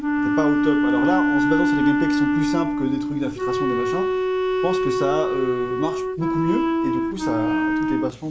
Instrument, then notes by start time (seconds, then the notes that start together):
clarinet
0.00 D4
3.35 F#4
6.17 E4
7.16 D#4